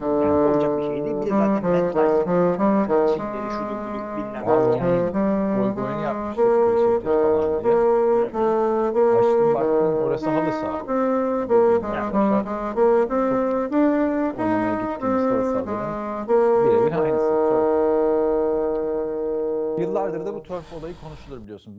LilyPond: \new Staff \with { instrumentName = "bassoon" } { \time 4/4 \tempo 4 = 94 d2 g8 f8 dis8 f8 | g8 dis8 gis2 dis8 f8 | g4 gis4 ais4 dis4 | ais4 a4 ais4 dis4 |
dis'4 c'4 ais8 gis8 g8 gis8 | ais8 c'4 d'4 dis'4 c'8~ | c'8 gis4 ais4 dis4.~ | dis1 | }